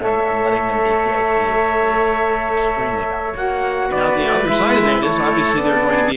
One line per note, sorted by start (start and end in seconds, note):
0.00 3.33 A3
0.00 3.34 A4
0.00 3.89 C#5
0.00 3.36 E5
3.34 3.90 A#3
3.34 4.42 F#4
3.34 3.91 F#5
3.89 4.18 B3
3.89 5.00 B4
3.89 4.46 D5
4.18 4.46 A3
4.42 5.54 E4
4.42 5.02 E5
4.48 5.01 G#3
5.01 5.56 A3
5.01 5.86 A4
5.01 5.57 C#5
5.56 6.12 B3
5.56 6.12 D4
5.56 6.12 D5
5.87 6.12 G#4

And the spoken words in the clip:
on on letting them be pic is is extremely valuable now the other side of that is obviously there are going to be